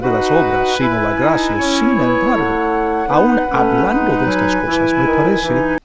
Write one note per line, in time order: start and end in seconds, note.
0.00 0.79 D#4
0.00 0.77 F#4
0.00 1.55 B4
0.00 0.77 F#5
0.78 3.07 E4
0.78 1.19 E4
0.78 2.32 G#5
1.19 1.58 D#4
1.57 1.94 C#4
1.57 3.09 C#5
1.94 2.33 B3
2.33 3.07 A3
2.33 4.26 F#5
3.07 3.45 B3
3.07 3.45 D#4
3.07 5.78 B4
3.50 3.87 A3
3.50 3.88 C#4
3.87 4.24 G#3
3.87 4.65 D#4
4.24 4.63 F#3
4.24 5.78 G#5
4.65 5.04 E3
4.65 5.42 E4
5.04 5.41 D#3
5.41 5.78 E3
5.41 5.78 D#4